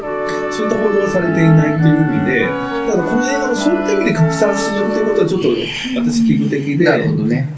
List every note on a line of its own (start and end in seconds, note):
0.00 1.17 D3
0.00 1.19 F#4
0.00 2.36 A4
0.00 1.18 D5
1.17 1.76 A3
1.17 1.77 C#4
1.17 1.77 E5
1.77 2.36 D4
1.77 2.05 D4
1.77 3.54 F#5
2.05 2.34 C#4
2.36 2.69 B3
2.36 2.97 C#4
2.36 2.95 C#5
2.69 2.95 A#3
2.95 3.25 B3
2.95 4.14 D4
2.95 3.54 F#4
3.26 3.53 A3
3.53 4.12 G3
3.53 4.13 B4
3.53 4.41 E5
4.13 4.73 A3
4.13 4.73 C#4
4.13 5.31 A4
4.41 5.29 D5
4.73 5.35 D3
4.73 5.32 F#4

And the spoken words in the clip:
そういった報道がされていないという意味で、だからこの映画もそういった意味で拡散するっていうことはちょっと私危惧的で、なるほどね。